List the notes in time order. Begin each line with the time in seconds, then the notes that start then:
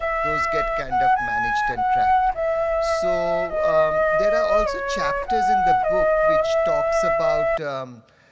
0.00 E5
0.89 F#5
1.15 G#5
1.75 F#5
2.34 E5
3.49 D#5
4.66 C#5
5.26 F#5
5.83 D#5
6.41 E5